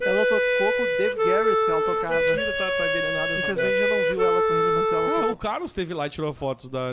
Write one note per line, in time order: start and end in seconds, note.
0.01 1.16 B4
1.16 2.05 A4
2.09 2.37 B4
2.37 3.56 C#5
3.56 4.16 B4
4.16 5.34 A4